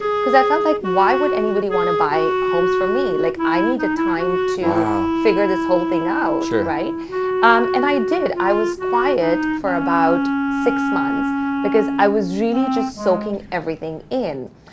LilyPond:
\new Staff \with { instrumentName = "clarinet" } { \time 4/4 \tempo 4 = 144 gis'2 fis'2 | gis'4 fis'2. | e'4 dis'8 e'8 fis'4 e'4~ | e'1~ |
e'4 fis'2. | f'4 fis'4 dis'4 cis'4~ | cis'1~ | cis'2 c'4 gis4 | }